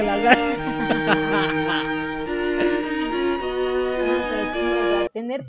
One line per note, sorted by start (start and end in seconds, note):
0.00 0.56 A#3
0.00 0.57 D4
0.00 3.40 A#4
0.00 0.57 F5
0.56 2.25 D#3
0.56 2.26 D#4
0.56 2.26 G5
2.25 2.82 D4
2.25 2.82 F4
2.25 3.96 A#5
2.83 3.12 D#4
2.83 3.10 D#4
3.10 3.39 C#4
3.10 3.38 F4
3.38 4.52 B3
3.38 3.94 F#4
3.38 4.53 D#5
3.94 4.23 F4
3.94 5.07 G#5
4.24 4.52 D#4
4.52 5.07 A#3
4.52 5.07 F4
4.52 5.07 D5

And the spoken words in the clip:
en la. No, pero sí, o sea, tener